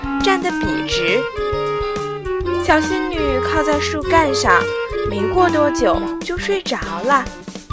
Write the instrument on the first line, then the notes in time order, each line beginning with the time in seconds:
clarinet
0.00 C#4
0.44 D#4
0.88 A#4
1.33 G#4
2.21 F#4
2.43 F4
2.67 D#4
3.12 G#4
4.00 F#4
4.24 G#4
4.44 A#4
4.89 G#4
5.14 F#4
5.36 E4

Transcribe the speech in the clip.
站得笔直。小仙女靠在树干上，没过多久就睡着了。